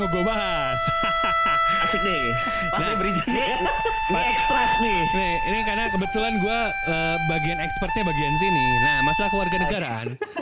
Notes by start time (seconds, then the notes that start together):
0.00 E5
3.27 A5
6.03 G5
7.88 A5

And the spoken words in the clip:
mau gue bahas. Asik nih. Pas Nah. bridging Ini, ini ekstras nih. Nih, ini karena kebetulan gue eh, bagian expertnya bagian sini. Nah, masalah keluarga negaraan,